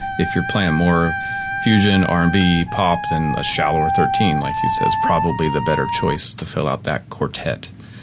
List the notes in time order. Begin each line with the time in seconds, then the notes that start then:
0.00 G5
2.66 G#5
3.54 G5
4.40 A5
5.27 A#5